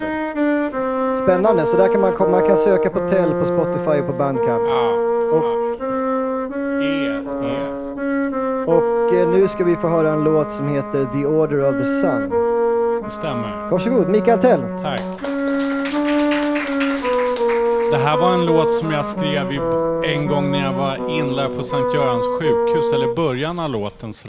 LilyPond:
\new Staff \with { instrumentName = "bassoon" } { \time 4/4 \tempo 4 = 83 dis'8 d'8 c'4 ais4 dis4 | f2 ais2 | c'4 cis'4 cis4 cis'8 c'8 | ais4 gis2. |
cis'4 ais4 gis4 fis4~ | fis4 cis'4 d'4 cis'8 b8 | ais4 b8 ais8 gis8 fis8 e4 | fis4 b,4 b4 ais4 | }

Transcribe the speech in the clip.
det. Spännande, så där kan man, man kan söka på Tell på Spotify och på Bandcamp. Ja. Och- ja. E, E. Och eh, nu ska vi få höra en låt som heter The Order of the Sun. Det stämmer. Varsågod, Mikael Tell. Tack. Det här var en låt som jag skrev en gång när jag var inlagd på Sankt Görans sjukhus, eller början av låten så